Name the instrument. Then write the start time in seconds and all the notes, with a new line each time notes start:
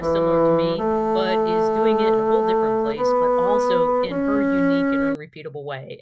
bassoon
0.00 E3
0.77 A3
2.96 B3
4.09 C#4